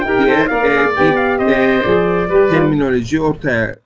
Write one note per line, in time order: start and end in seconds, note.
0.00 0.49 D#4
0.00 0.25 G4
0.00 0.45 G5
0.06 0.27 A#4
0.25 0.48 A4
0.25 0.49 C5
0.47 0.97 A#3
0.47 0.71 A#4
0.47 1.38 D5
0.47 0.92 F5
0.72 0.94 G#4
0.94 1.39 B3
0.94 1.84 G4
0.94 1.16 G5
1.16 1.38 F5
1.38 1.84 C4
1.38 2.28 C5
1.38 1.82 D#5
1.82 2.29 F3
1.82 2.29 G#4
1.82 2.73 D5
2.28 2.74 G3
2.28 2.50 G4
2.28 2.74 B4
2.50 2.73 F4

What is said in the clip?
diye e, bir e, terminoloji ortaya